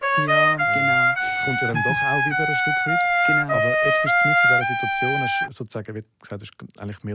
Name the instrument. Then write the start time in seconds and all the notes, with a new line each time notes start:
trumpet
0.01 C#5
0.27 D#5
0.58 F5
1.15 F#5
1.73 G#5
2.30 F#5
2.87 F5
3.48 D#5
4.06 F5
4.60 G5